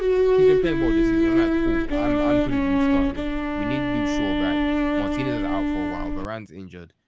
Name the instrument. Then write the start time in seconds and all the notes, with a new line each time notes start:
viola
0.00 F#4
0.62 E4
1.89 D4
2.49 C#4
3.15 D4